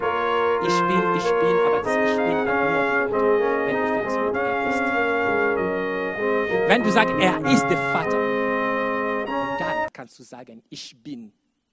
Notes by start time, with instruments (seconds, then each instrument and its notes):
0.00 tuba A#3, trombone F4, horn A#4, trumpet C#5
0.62 tuba F3, trumpet C5
0.94 horn A4
1.20 tuba A#3, horn A#4, trumpet C#5
1.83 tuba C4, trombone D#4, horn G#4, trumpet D#5
2.17 trumpet F5
2.31 trumpet F#5
2.45 trombone C#4, tuba C#4, trumpet F5
3.10 tuba G#3, trombone C4, trumpet D#5
3.39 tuba A#3, trombone C#4
3.69 tuba C4, trombone D#4
4.01 tuba G#3, trombone C4
4.32 tuba C#4, trombone C#4, trumpet F5
4.65 tuba C4
4.94 tuba A#3, horn A#4
5.26 tuba G#3
5.56 tuba F#3, trumpet D#5
6.16 tuba G#3, trombone C4, horn G#4
6.48 tuba F#3, trombone A#3
6.80 tuba F3, trombone C4
7.13 tuba D#3
7.39 tuba C#3, trombone C#4, trumpet F5
8.02 tuba G#3, trombone C4, trumpet D#5
9.26 tuba C#4, trombone C#4, trumpet A#5
9.60 trombone D#4